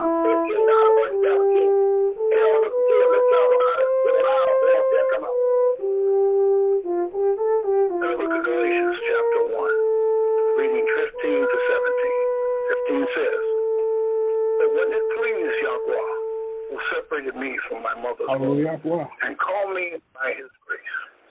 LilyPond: \new Staff \with { instrumentName = "horn" } { \time 4/4 \tempo 4 = 112 e'4 a'4 g'2 | a'4 b'2 c''4~ | c''4.~ c''16 b'4 g'4~ g'16~ | g'8. f'8 g'8 a'8 g'8 f'8 e'8 f'16~ |
f'8. ais'4 a'2~ a'16~ | a'8. b'2.~ b'16~ | b'8. a'2.~ a'16~ | a'1 | }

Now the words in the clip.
15 down to verse 17. Hell, look at here. Let's talk about it with a loud voice there. Come on. In the book of Galatians, chapter 1, reading 15 to 17. 15 says, But when it pleased Yahweh, who separated me from my mother's womb, and called me by his grace.